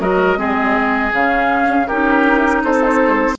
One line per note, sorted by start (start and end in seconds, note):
0.00 0.37 F#3
0.00 0.36 F#4
0.00 0.38 A#4
0.00 1.12 D#5
0.36 1.12 G#3
0.36 1.11 C4
0.36 1.87 G#4
1.12 1.87 C#3
1.12 1.90 C#4
1.12 1.87 F5
1.87 2.64 C#4
1.87 3.35 D#4
1.87 2.62 G4
1.87 2.62 A#4
2.64 3.35 C4
2.64 3.35 A4
2.64 3.35 C5